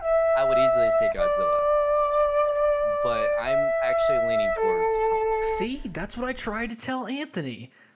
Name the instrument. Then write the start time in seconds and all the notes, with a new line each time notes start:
flute
0.00 E5
1.17 D5
3.43 E5
4.56 A4